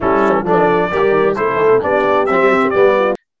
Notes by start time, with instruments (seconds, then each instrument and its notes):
0.00 tuba G3, trombone C#4, horn E4, trumpet A4
0.43 tuba F3, trombone D4, horn A4
0.49 trumpet D5
0.91 tuba G3, trombone G4, horn A#4
1.35 tuba A3, trombone E4, horn A4, trumpet C5
1.81 tuba B3, trombone D4, horn G4, trumpet D5
2.26 tuba C4, trombone C4, trumpet E5
2.70 tuba G3, trombone B3, trumpet D5
2.98 horn F4